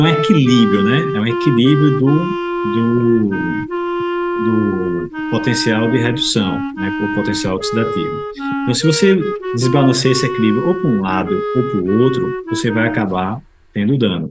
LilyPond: \new Staff \with { instrumentName = "clarinet" } { \time 4/4 \tempo 4 = 147 a'4 g'2 f'4 | g'4 f'2. | dis'4 f'2.~ | f'8 dis'2. cis'8~ |
cis'8 dis'2 gis'4.~ | gis'8 cis'4 ais'4 gis'8 fis'8 f'8~ | f'8 fis'2~ fis'8 dis'8 gis'8~ | gis'4 fis'4. e'8 dis'4 | }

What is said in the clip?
um equilíbrio, né? É um equilíbrio do, do, do potencial de redução, né? O potencial oxidativo. Então, se você desbalanceia esse equilíbrio ou para um lado ou para o outro, você vai acabar tendo dano.